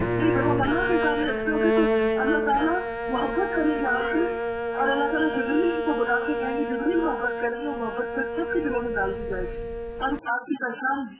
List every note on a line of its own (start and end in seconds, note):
0.00 0.63 A#2
0.66 1.27 A#3
1.27 2.54 A3
2.56 10.19 A#3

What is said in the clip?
نہیں جب ہم اللہ کے سامنے اچھے ہوگے تو اللہ تعالیٰ محبت کریں گے آپ سے اور اللہ تعالیٰ جبریل کو بلا کے کہیں گے، جبریل محبت کریں گے اور محبت سے سب کے دلوں میں ڈال دی جائے گی اور آپ کی پہچان